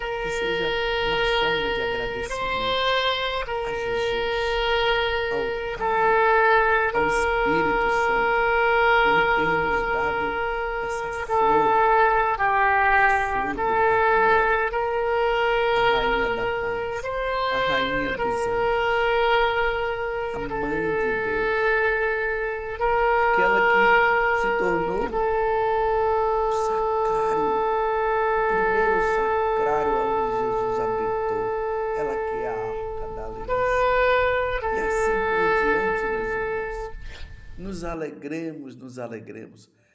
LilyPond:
\new Staff \with { instrumentName = "oboe" } { \time 4/4 \tempo 4 = 52 ais'2 c''4 ais'4~ | ais'4 a'4 ais'2~ | ais'4.~ ais'16 a'4 g'4 a'16~ | a'8. ais'2 c''4 ais'16~ |
ais'4.~ ais'16 a'2 ais'16~ | ais'4.~ ais'16 a'2~ a'16~ | a'1~ | a'4 b'4 a'2 | }